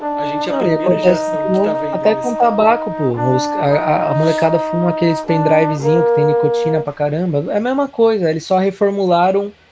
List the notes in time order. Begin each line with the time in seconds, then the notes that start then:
0.00 D4
0.50 D#4
3.16 D4
3.70 D#4
5.27 D4
5.81 A#3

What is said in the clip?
A gente é a primeira geração que está vendo Até isso. com tabaco, pô. Os, a, a, molecada fuma aqueles pendrivezinho que tem nicotina pra caramba. É a mesma coisa, eles só reformularam